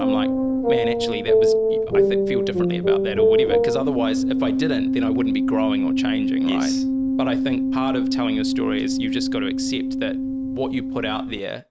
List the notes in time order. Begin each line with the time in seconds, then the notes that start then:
0.00 C4
0.63 A#3
1.25 A3
1.91 G3
2.53 F3
2.83 G3
3.16 A3
3.49 A#3
3.78 C4